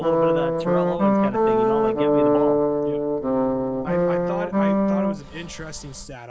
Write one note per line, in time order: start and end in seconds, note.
0.00 0.63 E3
0.63 0.95 F3
0.98 1.30 G3
1.32 1.94 A3
1.94 3.21 D3
3.21 3.84 C3
3.86 4.49 F3
4.51 5.15 G3